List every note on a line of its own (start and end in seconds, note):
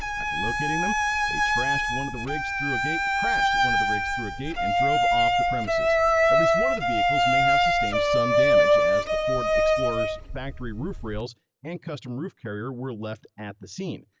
0.00 2.26 G#5
2.27 4.53 G5
4.55 5.67 F5
5.67 6.80 E5
6.80 7.92 F5
7.92 9.05 D5
9.06 10.19 D#5